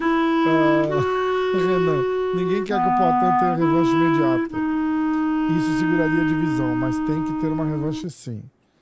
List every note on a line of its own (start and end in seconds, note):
0.00 0.87 E4
0.87 2.66 F#4
2.69 3.57 B3
3.57 4.47 E4
4.49 8.04 D#4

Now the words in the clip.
Ah, Renan, ninguém quer que o Poitin tenha revanche imediata. Isso seguraria a divisão, mas tem que ter uma revanche sim.